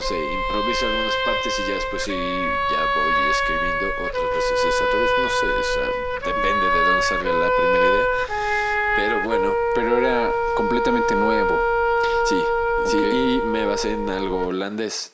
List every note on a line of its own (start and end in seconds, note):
0.00 2.07 C5
2.08 4.13 C#5
4.13 6.20 B4
6.21 7.24 C#5
7.24 8.27 B4
8.28 9.28 G#4
9.28 14.45 A#4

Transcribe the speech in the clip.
sé, improviso algunas partes y ya después sí, ya voy escribiendo. Otras veces es al revés, no sé, o sea, depende de dónde salga la primera idea. Pero bueno, Pero era completamente nuevo. Sí, sí, y me basé en algo holandés,